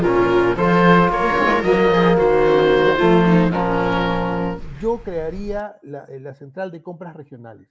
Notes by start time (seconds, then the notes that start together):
0.00 A#2 C#4 F4 A#4
0.56 F3 F4 A4 C5
1.09 A#3 A#4 C#5
1.38 G#3
1.62 F#3 A#3 D#5
1.90 F3 G#4
2.16 D#3 F#4 C5
2.96 F3 A3 F4
3.26 D#4
3.51 A#2 F3 C#4 A#4